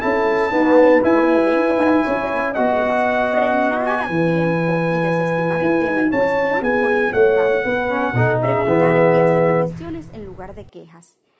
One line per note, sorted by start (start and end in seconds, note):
0.00 0.51 C#4
0.00 0.50 E4
0.00 0.51 A4
0.00 1.03 A5
0.50 1.01 B3
0.50 1.01 D#4
0.50 2.04 B4
1.02 2.55 E4
1.02 1.76 E4
1.02 2.53 G#5
1.76 2.02 D#4
2.04 2.58 C#4
2.04 2.51 C#5
2.51 4.07 F#4
2.51 4.04 D#5
2.51 3.81 F#5
2.58 4.08 B3
3.85 6.11 G#5
4.06 5.61 E3
4.06 7.89 E4
4.06 6.10 B4
5.61 5.85 E4
5.85 6.11 D#4
6.10 6.61 C#4
6.10 6.60 C#5
6.10 6.62 A5
6.61 7.11 B3
6.61 7.12 G#4
6.61 7.12 G#5
7.12 7.64 A3
7.12 7.63 C#5
7.12 8.40 F#5
7.63 8.12 B3
7.63 8.14 B4
7.89 8.14 C#4
8.12 8.63 B2
8.12 8.66 D#4
8.12 8.41 A4
8.41 9.69 G#4
8.41 9.68 E5
8.66 9.68 E3
8.66 9.69 B3